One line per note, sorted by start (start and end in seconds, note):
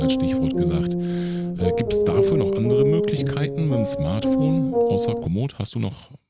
0.00 0.53 C4
0.53 1.58 F3
1.61 1.85 A#3
1.85 2.12 G#3
2.12 2.63 G3
2.63 3.15 G#3
3.17 3.69 C#3
3.69 4.21 C#4
4.21 4.72 C4
4.72 5.24 A#3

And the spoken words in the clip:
als Stichwort gesagt. Äh, Gibt es dafür noch andere Möglichkeiten mit dem Smartphone? Außer Komoot, hast du noch